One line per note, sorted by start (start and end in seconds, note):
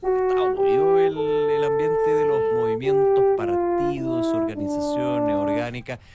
0.03 0.56 F#4
0.56 1.12 G4
1.15 2.83 A4
2.83 3.38 G4
3.38 3.94 F4
3.95 4.52 E4
4.55 5.67 D4